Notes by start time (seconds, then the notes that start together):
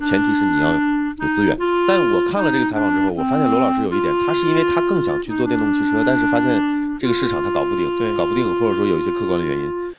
0.00 D4
1.16 D#4
1.57 F4
2.34 D#4
2.72 D4
3.14 C4
3.88 F4
5.26 D#4
5.44 D4
7.01 F4